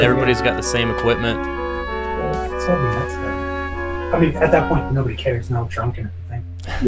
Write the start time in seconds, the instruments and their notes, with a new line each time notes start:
0.00 bassoon D4, clarinet F#4, oboe A4, flute F#5
0.33 bassoon C#4
0.60 bassoon B3, oboe D5, flute G#5
1.20 bassoon C#4, clarinet F4, oboe C#5
1.54 bassoon B3
1.85 bassoon A3, clarinet F#4, flute A5
2.18 flute F#5
2.47 bassoon B3, oboe D5, flute G#5
3.08 bassoon C#4, oboe C#5
3.70 bassoon C#3, clarinet F4
3.99 oboe B4
4.32 bassoon F#3, clarinet C#4, oboe A#4, flute F#5